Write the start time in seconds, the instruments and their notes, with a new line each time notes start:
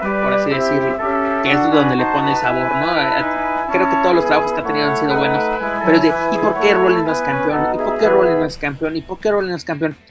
0.00 bassoon G3, trombone G4, trumpet B4, flute D5
0.50 bassoon C4, trombone E4, trumpet G4, flute E5
0.98 bassoon C#4, trombone G4, trumpet A4
1.45 bassoon D4, trombone F#4, flute F#5
1.70 trumpet B4, flute G#5
1.96 bassoon D#4, trumpet C5, flute A5
2.23 trumpet B4
2.43 trombone E4, bassoon E4, flute G#5
2.96 flute A5
3.17 bassoon D#4, flute G#5
3.67 bassoon C#4, trumpet C#5, flute A5
4.12 bassoon B3, trumpet G#4, flute G#5
4.62 bassoon A3, trumpet C#5, flute F#5
5.08 trombone D#4, trumpet B4
5.58 bassoon G#3, trombone E4, flute G#5
5.79 bassoon F#3, trumpet A4
6.06 bassoon E3, trumpet B4
6.34 trumpet G#4
6.53 bassoon A3, trumpet C#5, flute F#5
6.81 flute G#5
6.93 flute A5
7.05 bassoon B3, trumpet B4, flute G#5
7.30 trombone C#4
7.50 bassoon B2, trombone D#4, trumpet A4, flute F#5
7.77 trumpet G#4, flute E5
8.01 bassoon E3, trombone B3